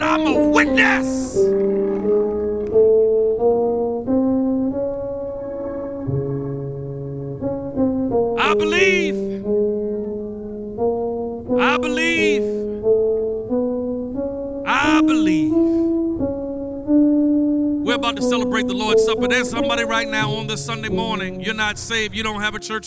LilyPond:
\new Staff \with { instrumentName = "tuba" } { \time 4/4 \tempo 4 = 89 dis'8 d'8 c'4 g4 gis4 | a4 ais4 c'4 cis'4~ | cis'4 cis2 cis'8 c'8 | ais8 gis8 g4 gis2 |
ais4 b4 gis4 a4 | b4 cis'4 dis'4 e'4 | cis'4 d'4. cis'8 b4 | a8 b8 cis'4 cis4 fis4 | }